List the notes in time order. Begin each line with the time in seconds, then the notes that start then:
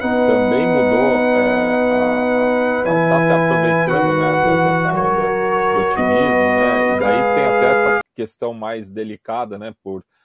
0.00 B3 D#4 B4 F#5
2.85 E3 E4 G#5
3.87 D#3 F#4 F#5
4.44 E3
4.91 F#3 A#4 C#5
5.96 B3 B4 D#5
6.99 G#3 G#4 F5